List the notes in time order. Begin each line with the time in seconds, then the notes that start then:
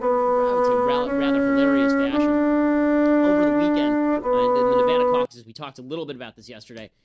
0.00 B3
1.05 C#4
2.11 D4
4.22 B3